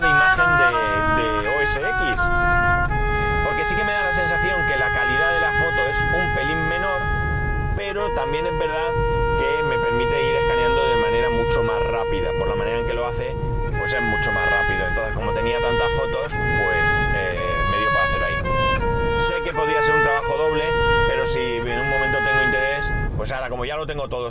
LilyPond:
\new Staff \with { instrumentName = "oboe" } { \time 4/4 \tempo 4 = 83 fis'8 f'8 dis'4 gis'8 fis'8 f'4 | gis'1~ | gis'2. ais'4~ | ais'1~ |
ais'2. gis'4~ | gis'4 ais'4. gis'4. | cis''4. c''8 ais'4 a'4 | ais'2 gis'2 | }